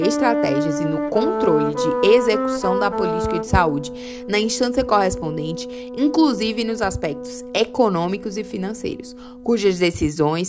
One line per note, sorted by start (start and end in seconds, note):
0.00 1.12 D4
1.14 1.72 A3
1.74 2.31 B3
2.31 2.59 C4
2.60 2.89 B3
2.90 3.43 A3
3.43 9.77 B3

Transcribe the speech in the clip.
estratégias e no controle de execução da política de saúde na instância correspondente, inclusive nos aspectos econômicos e financeiros, cujas decisões